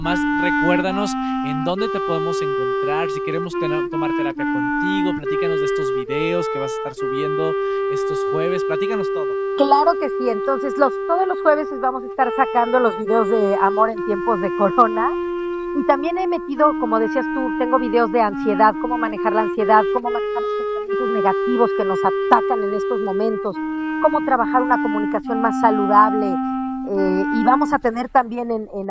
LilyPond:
\new Staff \with { instrumentName = "clarinet" } { \time 4/4 \tempo 4 = 69 d'4 c'4 g'2 | f'8 e'8 d'4 g'4 a'4 | g'1~ | g'2 a'4 g'4 |
f'2. dis'4~ | dis'4 cis'8 dis'8 f'8 g'8 gis'4 | g'2. dis'4 | d'4 c'2 d'4 | }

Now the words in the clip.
más recuérdanos en dónde te podemos encontrar, si queremos tomar terapia contigo, platícanos de estos videos que vas a estar subiendo estos jueves, platícanos todo. Claro que sí, entonces los, todos los jueves vamos a estar sacando los videos de amor en tiempos de corona. Y también he metido, como decías tú, tengo videos de ansiedad, cómo manejar la ansiedad, cómo manejar los pensamientos negativos que nos atacan en estos momentos, cómo trabajar una comunicación más saludable, eh, y vamos a tener también en,